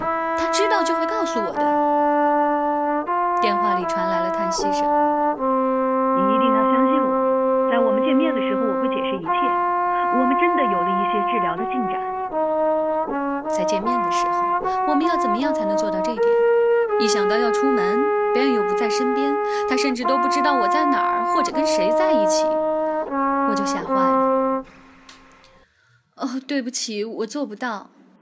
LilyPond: \new Staff \with { instrumentName = "trombone" } { \time 4/4 \tempo 4 = 78 e'2 d'2 | f'4 e'4 d'4 c'4~ | c'1 | f'2. fis'4 |
dis'4 cis'8 dis'8 f'4 fis'8 f'8 | dis'4 ais'4 gis'2~ | gis'2 f'2 | dis'2 cis'4 c'4 | }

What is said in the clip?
他知道就会告诉我的。”电话里传来了叹息声：“你一定要相信我，在我们见面的时候，我会解释一切。我们真的有了一些治疗的进展。在见面的时候，我们要怎么样才能做到这一点？一想到要出门，Ben 又不在身边，他甚至都不知道我在哪儿或者跟谁在一起。” 我就吓坏了。哦，对不起，我做不到